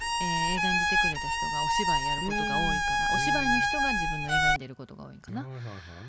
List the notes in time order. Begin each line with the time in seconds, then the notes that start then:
0.00 A#5
0.57 G#5
1.14 A#5
2.30 G#5
4.28 F#5